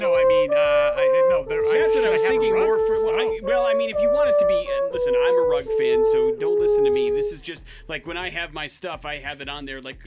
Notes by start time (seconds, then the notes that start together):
0.00 C5
0.48 D5
0.95 C5
1.46 A4
3.42 C#5
3.92 D5
4.65 C#5
4.90 B4
5.66 A4
6.38 G#4